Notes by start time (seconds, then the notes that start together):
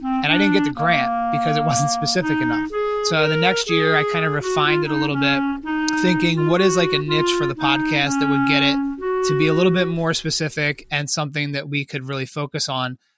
0.00 C4
0.26 D4
0.75 A#3
2.19 D#4
2.69 G#4
3.15 A#4
3.66 G#4
4.40 F#4
4.65 F4
4.84 D#4
5.09 C#4
5.63 D#4
6.33 F4
6.54 F#4
7.05 F4
7.54 D#4
8.01 C#4
8.98 F#4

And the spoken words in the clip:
and I didn't get the grant because it wasn't specific enough. So the next year I kind of refined it a little bit thinking what is like a niche for the podcast that would get it to be a little bit more specific and something that we could really focus on